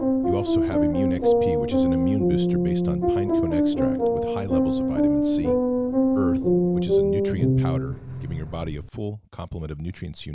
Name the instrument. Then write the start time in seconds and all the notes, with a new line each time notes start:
tuba
0.00 C4
0.24 F4
0.45 E4
0.72 D4
0.93 C4
1.22 A#3
1.71 C4
2.19 F3
3.02 F4
3.28 E4
3.50 D4
3.76 C4
3.99 A#3
4.49 C4
4.95 D4
5.44 B3
5.92 C4
6.44 F3
6.88 G3
7.40 C3